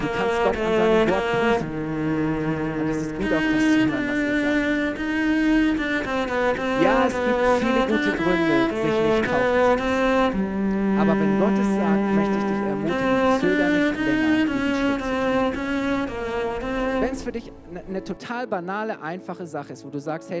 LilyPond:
\new Staff \with { instrumentName = "cello" } { \time 4/4 \tempo 4 = 112 ais4 a4 ais4 dis4~ | dis2 dis'4~ dis'16 d'8.~ | d'4~ d'16 dis'4. d'8 c'8 b16~ | b16 c'4 b4 c'8 d'8 e'8.~ |
e'16 a4 b4 c'4 g8.~ | g1 | c'4 d'4 dis'4 cis'4 | c'4 cis'4 ais4 c'4 | }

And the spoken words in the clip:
Du kannst Gott an seinem Wort prüfen. Und es ist gut, auf das zu hören, was er sagt. Ja, es gibt viele gute Gründe, sich nicht taufen zu lassen. Aber wenn Gott es sagt, möchte ich dich ermutigen, zöger nicht länger, diesen Schritt zu tun. Wenn es für dich eine, eine total banale, einfache Sache ist, wo du sagst, hey,